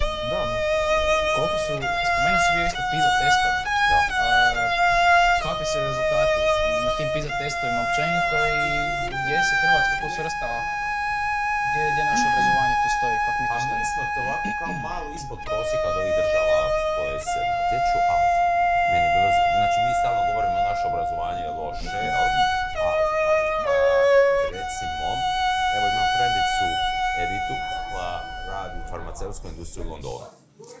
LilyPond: \new Staff \with { instrumentName = "violin" } { \time 4/4 \tempo 4 = 66 dis''2 f''4 fis''4 | gis''8 fis''8 f''4 dis''2 | f''2 g''4 gis''4~ | gis''1~ |
gis''4 dis''2 f''4~ | f''1 | fis''4 dis''4 cis''4 fis''4~ | fis''1 | }